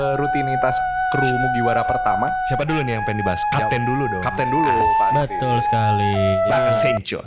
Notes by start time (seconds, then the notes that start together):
0.00 F#5
2.66 G#5
4.36 A5
5.28 G#5
6.14 E5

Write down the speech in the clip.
rutinitas kru Mugiwara pertama. Siapa dulu nih yang pengen dibahas? Kapten dulu dong. Kapten dulu pasti. Betul sekali. Jadi- Bang Sencho.